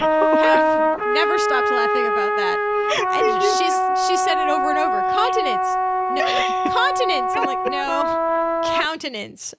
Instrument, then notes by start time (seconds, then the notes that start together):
trombone
0.00 D#4
0.98 G#4
2.96 F#4
7.86 E4